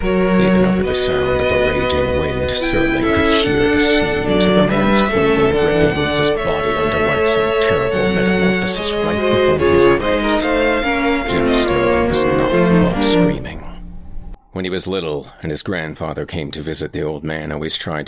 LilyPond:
<<
  \new Staff \with { instrumentName = "violin" } { \time 4/4 \tempo 4 = 144 cis''2 dis''2~ | dis''2~ dis''16 g''4 e''8.~ | e''16 fis''2 d''4 e''8.~ | e''4~ e''16 fis''2 e''8.~ |
e''2. fis''4~ | fis''4 dis''2 cis''4 | dis''4 f''2~ f''8 dis''8 | cis''4 c''2 ais'4 | }
  \new Staff \with { instrumentName = "violin" } { \time 4/4 ais'2 b'2~ | b'2.~ b'16 a'8.~ | a'2.~ a'16 b'8.~ | b'16 a'2 d''4 cis''8.~ |
cis''1~ | cis''2 c''4 gis'4 | c''8 ais'8 c''4 ais'4 f'4~ | f'4 fis'4 f'8 dis'8 d'4 | }
  \new Staff \with { instrumentName = "viola" } { \time 4/4 fis'1~ | fis'2~ fis'16 e'4.~ e'16~ | e'16 d'2.~ d'8.~ | d'16 cis'4 d'4 a'4.~ a'16~ |
a'1~ | a'4 gis'4 fis'4 f'4 | dis'2 cis'4 c'4 | ais2 a4 ais8 d'8 | }
  \new Staff \with { instrumentName = "cello" } { \time 4/4 fis2 b2~ | b2.~ b16 cis'8.~ | cis'16 d'2 fis4 g8.~ | g16 a4 d8 e8 d4 a8.~ |
a2. fis4~ | fis4 gis2 cis4 | gis4 a4 ais4 a4 | ais4 dis4 f4 g8 f8 | }
>>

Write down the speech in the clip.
Even over the sound of the raging wind, Sterling could hear the seams of the man's clothing ripping as his body underwent some terrible metamorphosis right before his eyes. Jim Sterling was not above screaming. When he was little and his grandfather came to visit, the old man always tried